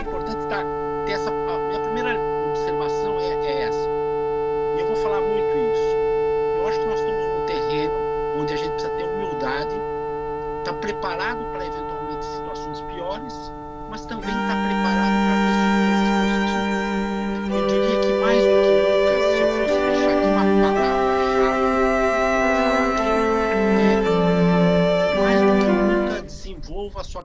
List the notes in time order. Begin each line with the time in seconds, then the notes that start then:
0.00 D3 D4 A4 F#5
14.21 G3 A#4 G5
17.48 G4 B4 D5
19.15 A3
19.65 B3 D4 G4
20.21 G3
20.75 C4 E5
22.40 B3
22.96 A3 A4
23.50 G3
24.04 F3 D5
25.11 G3 B3 G4
25.66 F4